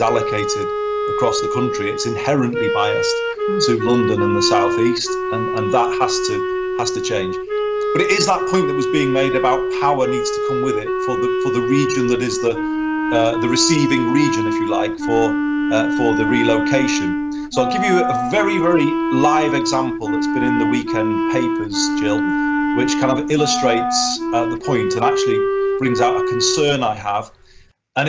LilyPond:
\new Staff \with { instrumentName = "clarinet" } { \time 4/4 \tempo 4 = 72 gis'2. ais'4 | gis'8 fis'8 f'4 fis'2~ | fis'4 gis'4 fis'2 | gis'4 fis'2 dis'4 |
e'2 d'2~ | d'4 b4 e'2 | d'4 e'4 d'2 | b4 e'8 fis'8 g'4 fis'4 | }